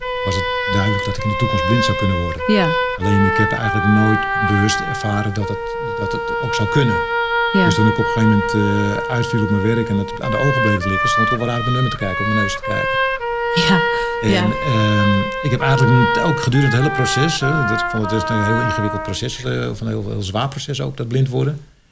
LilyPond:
\new Staff \with { instrumentName = "oboe" } { \time 4/4 \tempo 4 = 100 b'2 c''2 | b'4 a'4 g'2~ | g'4 ais'2.~ | ais'1~ |
ais'4 c''4 d''4 dis''4 | cis''4 c''4 ais'2 | c''2 ais'4. gis'8 | g'4 f'4 dis'2 | }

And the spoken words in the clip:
was het duidelijk dat ik in de toekomst blind zou kunnen worden. Ja, Alleen ik heb eigenlijk nooit bewust ervaren dat het, dat het ook zou kunnen. ja. Dus toen ik op een gegeven moment eh, uitviel op mijn werk en het aan de ogen bleek te liggen, stond ik wel raar op mijn nummer te kijken, op mijn neus te kijken. ja. En ja. ehm, ik heb eigenlijk ook gedurende het hele proces, hè, dat, ik vond het echt een heel ingewikkeld proces, eh, of een heel, heel zwaar proces ook, dat blind worden.